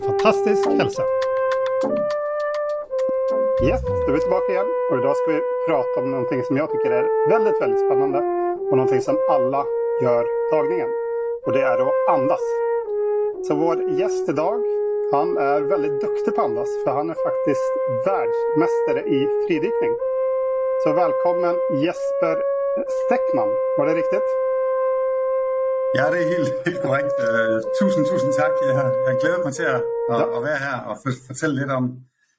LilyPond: \new Staff \with { instrumentName = "horn" } { \time 4/4 \tempo 4 = 63 g'4 c''4 d''4 c''4 | b'2. a'4 | g'8 f'8 g'8 c''8 ais'2 | c''4 ais'8 gis'8 fis'4 gis'4~ |
gis'2 c''4 ais'4 | gis'8 ais'8 c''2 cis''4 | c''1 | cis''4 c''2 ais'4 | }